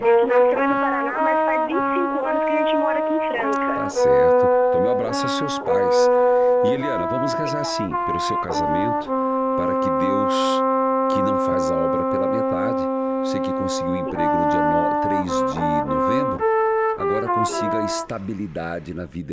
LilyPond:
\new Staff \with { instrumentName = "trombone" } { \time 4/4 \tempo 4 = 106 ais8 b8 cis'4 dis'4 cis'4 | dis'2 cis'4 b4~ | b4 cis'4 b2 | e'2 f'4 d'4 |
c'1~ | c'1~ | c'4 d'2 c'8 d'8 | c'4 a'4 g'8 f'8 e'4 | }